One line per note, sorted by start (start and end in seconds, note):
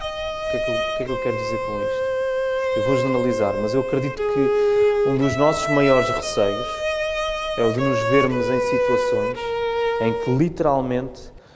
0.00 1.03 D#5
1.06 4.16 C5
4.16 5.20 G#4
5.21 6.22 E5
6.22 7.77 D#5
7.78 8.29 C#5
8.30 9.34 B4
9.34 10.38 A#4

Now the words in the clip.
O que é que eu, o que é que eu quero dizer com isto? Eu vou generalizar, mas eu acredito que um dos nossos maiores receios é o de nos vermos em situações em que literalmente